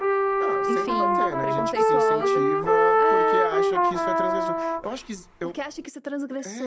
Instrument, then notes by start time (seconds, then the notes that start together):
trombone
0.00 G4
0.87 F4
1.31 E4
1.75 A4
2.19 G4
2.66 A4
3.52 G4
3.74 F4
3.95 E4